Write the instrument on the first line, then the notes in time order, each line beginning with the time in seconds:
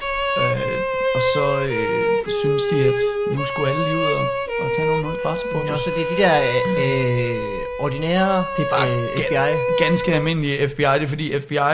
violin
0.00 C#5
0.55 C5
1.68 A#4
2.25 G#4
3.36 C#5
4.48 A#4
5.03 B4
8.14 C#5
9.24 B4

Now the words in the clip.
noget. Øh, og så øh, synes de, at nu skulle alle lige ud og, og tage nogle nye pressefotos. Nå, så det er de der øh, ordinære Det er bare øh, FBI. ganske almindelige FBI, det er fordi FBI